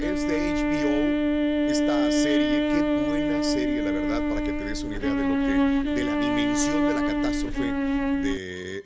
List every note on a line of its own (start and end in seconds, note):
0.00 5.00 D4
5.01 5.84 C#4
5.84 7.51 D4
7.53 8.37 C#4